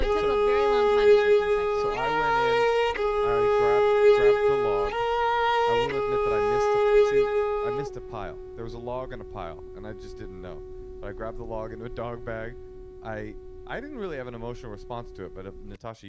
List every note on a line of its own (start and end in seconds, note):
0.02 1.96 G#4
1.96 2.95 A#4
2.96 4.91 G#4
4.91 5.90 A#4
5.91 7.86 G#4
7.86 15.73 F#4